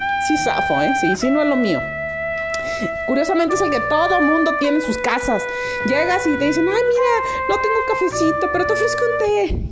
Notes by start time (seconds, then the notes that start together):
0.00 G5
1.21 E5
3.48 D5
4.63 B4
6.95 C5
8.11 D5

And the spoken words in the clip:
sí zafo, ¿eh? Sí, sí no es lo mío. Curiosamente es el que todo mundo tiene en sus casas. Llegas y te dicen, ay, mira, no tengo cafecito, pero te ofrezco un té.